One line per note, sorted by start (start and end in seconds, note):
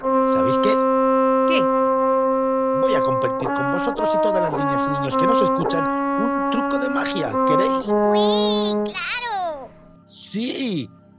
0.00 3.44 C4
3.46 3.96 C#4
3.96 4.51 D#4
4.55 5.09 C#4
5.09 5.64 C4
5.65 7.30 C#4
7.30 7.83 C4
7.83 8.93 G#3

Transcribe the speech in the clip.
¿sabéis qué? ¿Qué? Voy a compartir con vosotros y todas las niñas y niños que nos escuchan un truco de magia. ¿Queréis? ¡Uy, claro! Sí.